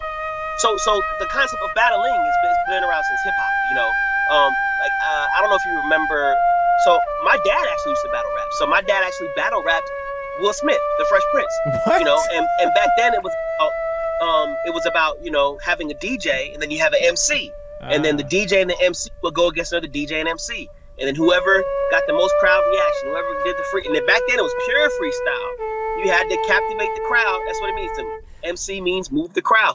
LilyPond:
\new Staff \with { instrumentName = "flute" } { \time 4/4 \tempo 4 = 68 dis''2 f''4 g''4~ | g''2. f''4 | d''2 cis''2 | d''4 e''4 f''4 e''4~ |
e''4 d''2.~ | d''1 | cis''4 d''4 cis''4 b'4~ | b'4 a'2. | }